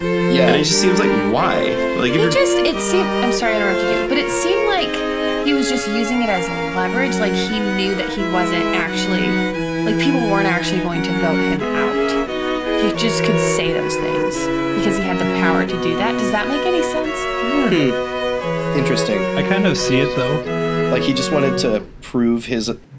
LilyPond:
<<
  \new Staff \with { instrumentName = "violin" } { \time 4/4 \tempo 4 = 88 c''4 ais'4 c''4 d''4 | dis''4 f''4 cis''4 dis''4 | f''2 fis''2 | e''4 fis''4 gis''2 |
fis''4 e''4 dis''4 cis''4 | b'4 e''2 dis''4~ | dis''4 e''4 dis''4 cis''4~ | cis''4 dis''4 e''8. cis''4~ cis''16 | }
  \new Staff \with { instrumentName = "violin" } { \time 4/4 a'4 g'4 f'2 | ais'4 c''4 ais'4 gis'4~ | gis'4 ais'2 b'4~ | b'1 |
ais'4 gis'4 fis'8 gis'8 ais'4 | b'2 ais'4 fis'4 | b'4 cis''4 b'2 | ais'4 b'4 gis'4 fis'4 | }
  \new Staff \with { instrumentName = "viola" } { \time 4/4 f'4 d'4 c'4 ais8 f'8 | g'4 f'2 dis'4 | cis'2. dis'4 | e'4 dis'4 e'4. dis'8 |
cis'4 b8 cis'8 dis'8 e'8 fis'4~ | fis'4 e'4 cis'4 b4 | fis'2. gis'4 | fis'2 b4 ais4 | }
  \new Staff \with { instrumentName = "cello" } { \time 4/4 f4 g4 a4 ais4 | g4 a4 ais4 c'4 | cis'4 ais4 fis4 b8 ais8 | gis4 fis4 e2 |
fis4 gis8 ais8 b4 e4 | dis4 cis4 fis4 b,4 | b4 ais4 b4 e4 | fis4 b,4 e4 fis4 | }
>>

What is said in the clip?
Yeah, And it just seems like why? Like if He just it seemed I'm sorry I interrupted you, but it seemed like he was just using it as leverage, like he knew that he wasn't actually like people weren't actually going to vote him out. He just could say those things because he had the power to do that. Does that make any sense? Hmm. Interesting. I kind of see it though. Like he just wanted to prove his